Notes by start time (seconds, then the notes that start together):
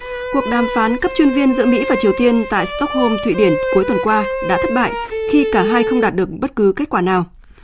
0.00 B4
1.01 C5
2.55 D5
3.33 C5
3.81 B4
4.09 C5
4.83 A#4
5.09 A4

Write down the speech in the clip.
Cuộc đàm phán cấp chuyên viên giữa Mỹ và Triều Tiên tại Stockholm, Thụy Điển cuối tuần qua đã thất bại khi cả hai không đạt được bất cứ kết quả nào.